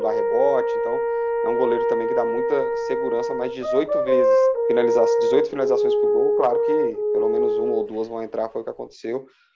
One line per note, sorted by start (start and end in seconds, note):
0.00 3.60 A#4
3.60 3.84 D#5
3.87 4.06 D5
4.06 4.54 C5
4.54 5.50 A#4
5.52 6.48 G#4
6.48 6.93 A#4
6.93 7.89 G#4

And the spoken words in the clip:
dá rebote. Então, é um goleiro também que dá muita segurança, mas 18 vezes finalização, 18 finalizações para o gol, claro que pelo menos uma ou duas vão entrar, foi o que aconteceu.